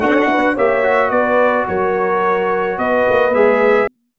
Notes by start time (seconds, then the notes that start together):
0.00 D4 F#4 A4 F#5
0.30 B4
0.53 A#3 G4 C#5 E5
0.83 F#4
1.10 B3 B4 D5
1.67 F#3 A#4 C#5
2.78 B3 B4 D#5
3.09 A#3
3.33 G#3 G#4 E5